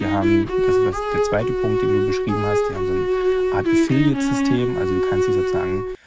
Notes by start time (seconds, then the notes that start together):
0.00 D#4
0.22 E4
0.48 F#4
0.92 G#4
1.39 F#4
2.28 G#4
2.74 F#4
3.65 E4
3.90 D#4
4.12 C#4
4.58 F#4